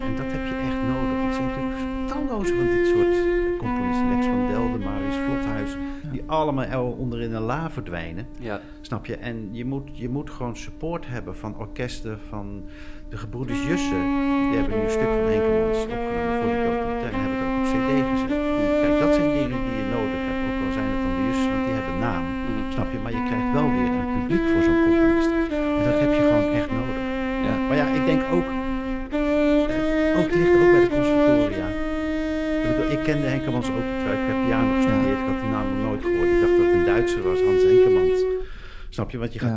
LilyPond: \new Staff \with { instrumentName = "viola" } { \time 4/4 \tempo 4 = 50 c'2 f'4 b4 | cis'4 d'2.~ | d'2.~ d'16 cis'8.~ | cis'16 a4 ais4 c'4 d'8.~ |
d'16 c'2. b8.~ | b16 e'4 d'4 c'4.~ c'16~ | c'16 d'8 dis'8 f'8 d'8 dis'4.~ dis'16 | c'2 f'4 fis'4 | }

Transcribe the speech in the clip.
En dat heb je echt nodig. Want er zijn natuurlijk talloze van dit soort eh, componisten. Lex van Delden, Marius Vlothuis. Die allemaal onder in een la verdwijnen. Ja, Snap je? En je moet, je moet gewoon support hebben van orkesten, van de gebroeders Jussen. Die hebben nu een stuk van Henkemans opgenomen voor die documentaire en hebben het ook op cd gezet. Hm. Kijk, dat zijn dingen die je nodig hebt. Ook al zijn het dan de Jussen, want die hebben naam. Mhm. Snap je? Maar je krijgt wel weer een publiek voor zo'n componist. En dat Ja. heb je gewoon echt nodig. ja. Maar ja, ik denk ook, het, ook, het ligt ook bij de conservatoria. Ik bedoel, ik kende Henkemans ook niet. Ik heb piano gestudeerd, ik had die naam nog nooit gehoord. Ik dacht dat het een Duitser was, Hans Henkemans. Snap je? Want je gaat Ja.